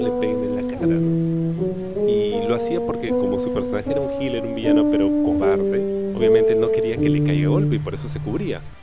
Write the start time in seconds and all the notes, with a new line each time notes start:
0.00 B3
0.79 E3
1.58 F#3
1.95 G#3
2.31 A#3
3.07 B3
3.85 C#4
4.64 D4
5.40 G3
6.19 A3
6.97 D3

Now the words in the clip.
le peguen en la cara, ¿no? Y lo hacía porque como su personaje era un healer, un villano, pero cobarde, obviamente no quería que le caiga golpe y por eso se cubría.